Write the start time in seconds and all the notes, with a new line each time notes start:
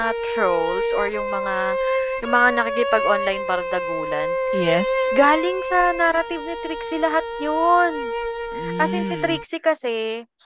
0.00 A#4
1.11 C5
2.24 C#5
3.31 C5
6.12 A#4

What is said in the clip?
trolls or yung mga yung mga nakikipag-online bardagulan? Yes. Galing sa narrative ni Trixie lahat yun. As in si Mm, Trixie kasi,